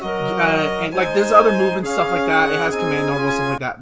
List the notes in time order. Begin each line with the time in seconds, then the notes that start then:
0.00 F#3 F#4 A#4 D#5
0.91 G#3 D#4 C5 G#5
1.80 C#4 G#4 F5
2.29 F#5
2.70 C4 D#4 G#5
3.12 C#4 F4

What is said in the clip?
uh, and like there's other movement stuff like that. It has command normal stuff like that.